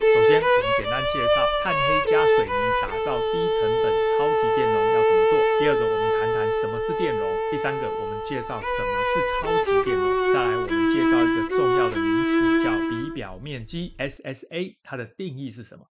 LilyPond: \new Staff \with { instrumentName = "violin" } { \time 4/4 \tempo 4 = 146 a'4 b'8 cis''8 d''2 | cis''4 a'4 b'4 a'4~ | a'1~ | a'1~ |
a'1~ | a'4 b'2 a'8 g'8 | fis'2 e'2 | fis'4 e'2. | }